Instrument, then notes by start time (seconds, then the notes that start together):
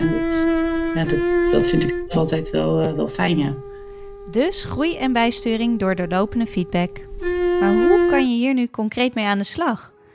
viola
0.00 E4
1.05 F4
2.06 G4
7.22 F4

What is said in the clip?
En dat, ja, dat, dat vind ik altijd wel, uh, wel fijn, ja. Dus groei en bijsturing door doorlopende feedback. Maar hoe kan je hier nu concreet mee aan de slag?